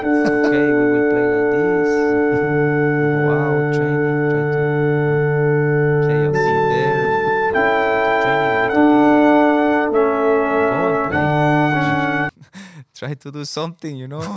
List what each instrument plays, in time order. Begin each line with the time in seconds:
0.00 trombone D4, tuba D4, horn A4, trumpet F#5
2.41 tuba D3
6.30 tuba F#3, trumpet A5
7.52 tuba C#4, trombone E4, trumpet G5
8.69 trombone D4, tuba D4, trumpet F#5
9.89 tuba A3, trombone C#4, trumpet E5
11.11 tuba D3, trombone D4, trumpet F#5
11.73 trombone C#4